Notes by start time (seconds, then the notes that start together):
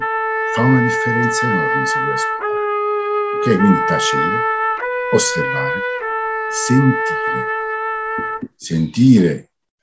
0.00 A4
2.41 G#4
3.58 A4
4.81 B4
6.01 A4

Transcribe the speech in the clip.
fa una differenza enorme se vuoi ascoltare. Ok? Quindi tacere, osservare, sentire. Sentire